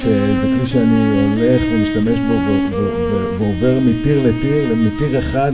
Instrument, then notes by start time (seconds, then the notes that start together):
viola
0.00 C4
0.70 C#4
1.36 D#4
2.07 C#4
2.71 A#3
3.41 D#4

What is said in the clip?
אה, זה כלי שאני הולך ומשתמש בו ו- ו- ו- ועובר מטיר לטיר, מטיר אחד